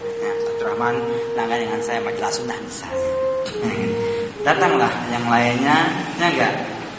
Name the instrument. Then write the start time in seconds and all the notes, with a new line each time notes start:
horn
0.00 A#4
2.89 C5
3.51 G#4
3.71 A#4
4.35 G#4
4.53 G4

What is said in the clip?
Ya, Rahman langganan dengan saya majalah sunnah misalnya. Datanglah yang lainnya, ya enggak